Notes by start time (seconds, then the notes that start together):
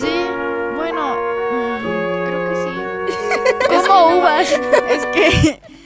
0.00 A#3 C#4 F4 A#4
0.90 F4 A#4 C#5
1.36 F#4
1.82 F3 G#4 C#5
2.26 C5
2.73 F#3 F#4 A#4
3.17 G#3
3.61 A#3 C#5 F#5
4.52 B3 B4 D5